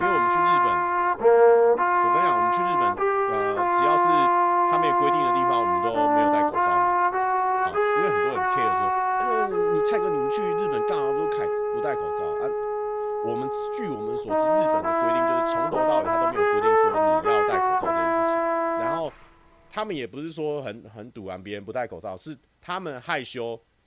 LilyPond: \new Staff \with { instrumentName = "trombone" } { \time 4/4 \tempo 4 = 101 f'2 ais4 f'4~ | f'4 g'4 f'2~ | f'2 d'4 f'4 | fis'4 gis'4 fis'2 |
gis'1~ | gis'1 | dis'4 e'4. dis'8 e'8 gis'8 | a'8 dis'8 gis'8 fis'8 e'2 | }